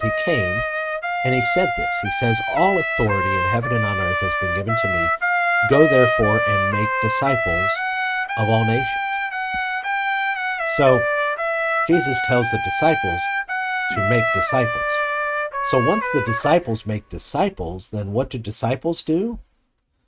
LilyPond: \new Staff \with { instrumentName = "trumpet" } { \time 4/4 \tempo 4 = 116 dis''2 f''2 | g''4 e''4 c''4 d''4~ | d''4 e''4 f''4 dis''4 | d''4 c''4 e''4 fis''4 |
g''2 fis''4 g''4 | fis''8 e''8 d''4 e''4 fis''4 | g''2 fis''4 e''4 | d''2 cis''4 b'8 cis''16 d''16 | }